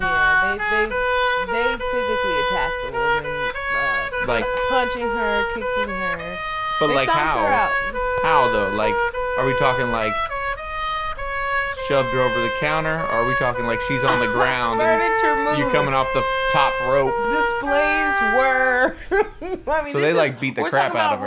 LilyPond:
\new Staff \with { instrumentName = "oboe" } { \time 4/4 \tempo 4 = 102 fis'4 gis'8 b'4 ais'8 b'4~ | b'4 ais'8 b'8 cis''4 b'16 ais'16 b'8~ | b'8 ais'4 b'8 cis''8 dis''4.~ | dis''8 cis''4 b'4. ais'8 b'8~ |
b'4 e''8 cis''8 dis''4 cis''4 | c''2 cis''4 b'4~ | b'4 a'4. b'8 c''4~ | c''4 ais'4 g'2 | }